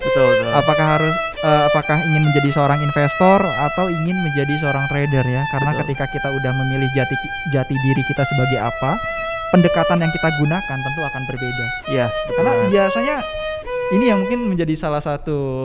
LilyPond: \new Staff \with { instrumentName = "violin" } { \time 4/4 \tempo 4 = 132 c''4 d''4 e''4 d''4 | g''4 f''8 e''2~ e''8~ | e''4 g''2 a''4~ | a''4 g''2.~ |
g''4 a''8 g''8 f''4 e''4~ | e''4 d''4 fis''4 gis''4~ | gis''4 fis''4 dis''4 b'4 | cis''4 dis''4 b'2 | }